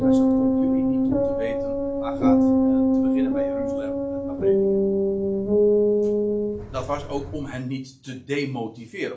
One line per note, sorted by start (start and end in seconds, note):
0.00 1.09 C4
1.11 2.20 C#4
2.22 3.30 C4
3.30 4.39 C#4
4.40 5.46 G3
5.46 6.55 G#3